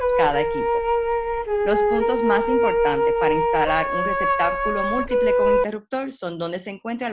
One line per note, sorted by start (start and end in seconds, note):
0.00 0.28 B4
0.32 1.44 A#4
1.46 1.99 G#4
1.99 3.66 A#4
3.66 5.06 C#5
5.09 5.64 B4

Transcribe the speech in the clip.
cada equipo. Los puntos más importantes para instalar un receptáculo múltiple con interruptor son donde se encuentran